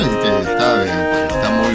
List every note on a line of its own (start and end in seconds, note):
0.00 0.43 C4
0.00 0.44 D#4
0.00 0.45 G#4
0.00 0.43 D#5
0.43 0.86 A#3
0.43 0.88 D4
0.43 0.88 F4
0.43 0.85 F5
0.85 1.72 D#4
0.85 1.28 D#4
0.85 1.31 A#4
0.85 1.28 G5
1.28 1.71 C4
1.28 1.74 C5
1.28 1.74 G#5